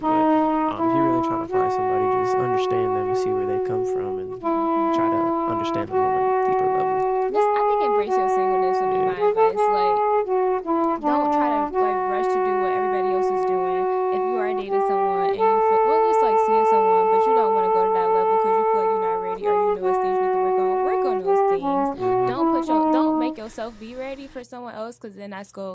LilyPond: \new Staff \with { instrumentName = "saxophone" } { \time 4/4 \tempo 4 = 82 dis'4 e'4 fis'2~ | fis'2 e'2 | fis'2 gis'4 fis'4~ | fis'8 gis'16 a'16 gis'4 fis'8 e'8 d'4 |
fis'1 | g'4 a'2.~ | a'2~ a'8 gis'8 fis'4~ | fis'4 g'8 cis'8 fis'8 e'8 dis'4 | }